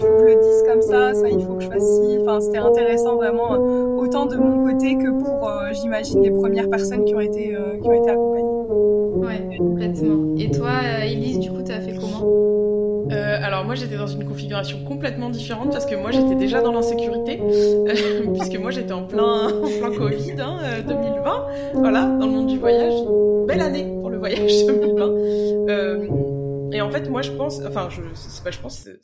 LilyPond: \new Staff \with { instrumentName = "tuba" } { \time 4/4 \tempo 4 = 69 a4 gis8 fis8 gis4 ais4 | b4 c'4 cis'4 g4 | gis4 ais4 gis8 fis8 f8 dis8 | cis4 fis4 gis4 cis4~ |
cis2 cis'8 c'8 ais4 | gis4 fis4 gis4 cis4 | cis'4 c'4 ais8 gis8 fis4 | gis2 cis2 | }